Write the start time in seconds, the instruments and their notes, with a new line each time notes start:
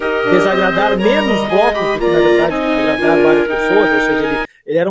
0.00 bassoon D#4, viola G4, clarinet A#4, oboe D#5
0.24 bassoon D4
0.49 bassoon C4, clarinet C5
0.74 viola G#4
0.98 bassoon G3, viola A#4, clarinet C#5, oboe A#5
1.25 clarinet D#5
1.49 bassoon G#3, viola G#4, oboe G#5
1.74 viola G4, oboe B5
1.98 bassoon A#3, viola F4, clarinet D5, oboe A#5
2.48 bassoon C4, viola D#4, clarinet D#5, oboe G#5
2.98 bassoon D4, viola F4, clarinet A#4
3.46 bassoon D#4, viola D#4, oboe G5
4.23 oboe G#5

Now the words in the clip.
desagradar menos blocos do que, na verdade, agradar várias pessoas, ou seja, ele, ele era